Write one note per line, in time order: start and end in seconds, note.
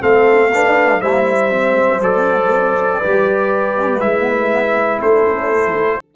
0.00 1.01 A3
0.00 0.50 C4
0.00 0.50 A4
0.00 1.00 F5
0.53 1.01 D4
0.53 1.00 B4
1.00 2.00 G3
1.00 1.50 E4
1.00 2.99 C5
1.00 2.00 E5
1.50 2.00 C4
2.00 3.00 F#3
2.00 3.02 A4
2.00 4.00 D5
2.99 4.01 G3
2.99 4.00 G4
2.99 4.99 B4
4.00 5.01 G#3
4.00 6.00 E4
4.00 5.00 E5
5.00 6.00 A3
5.00 6.00 A4
5.00 6.00 C5